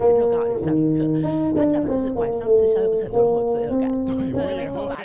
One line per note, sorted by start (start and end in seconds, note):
0.00 0.61 A#3
0.61 1.23 D#3
1.23 1.54 D#4
1.56 1.87 D4
1.88 2.15 C4
2.15 2.45 A#3
2.45 3.06 A3
3.12 3.70 A#3
3.70 4.32 C4
4.33 4.95 C#4